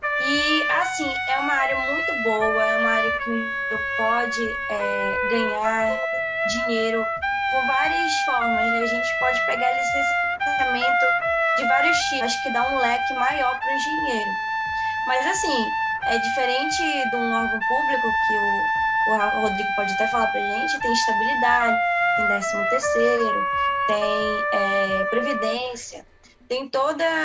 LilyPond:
\new Staff \with { instrumentName = "trumpet" } { \time 4/4 \tempo 4 = 75 d''4 fis''4 e''4 d''4 | cis''2 b'4 e''4~ | e''4 g''4. f''8 e''4 | f''4 g''8 f''8 e''8 f''8 g''4~ |
g''4 a''2. | g''2 a''2 | g''2 a''4 f''4 | e''8 d''8 cis''4 d''2 | }